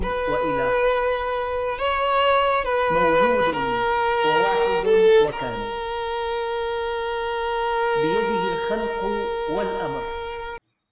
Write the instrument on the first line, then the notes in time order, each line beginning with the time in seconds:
violin
0.02 B4
1.78 C#5
2.64 B4
3.52 A#4
4.84 A4
5.31 A#4